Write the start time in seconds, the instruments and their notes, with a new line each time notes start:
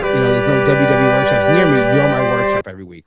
0.00 tuba G3, cello G4, trumpet B4, violin D5
2.17 trumpet C5